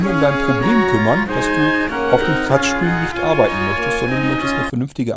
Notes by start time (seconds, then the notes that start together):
0.00 C#4 G#4 C#5 F5
0.61 F#3 F#4 A#5
0.96 F4
1.27 G#3 D#4 C5 G#5
1.88 A#3 C#4 A#4 F#5
2.18 C4 D#4
2.52 C#4 F4 G#4 F5
2.82 D#4 F#5
3.12 F4 C#5 G#5
3.47 D#4
3.75 A#3
4.07 C4 D#4 D#5
4.39 C#4 F4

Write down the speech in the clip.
nur um dein Problem kümmern, dass du auf dem Touchscreen nicht arbeiten möchtest, sondern du möchtest eine vernünftige,